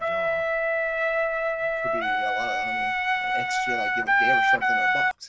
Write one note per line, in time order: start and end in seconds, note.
0.00 2.01 E5
2.01 4.04 F#5
4.06 4.57 G5
4.60 5.11 F#5